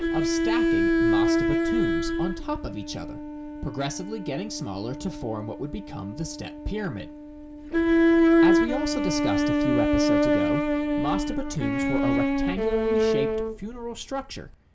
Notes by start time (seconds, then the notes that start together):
0.00 E4
2.39 D4
7.72 E4
8.67 D4
11.59 C#4
12.56 A3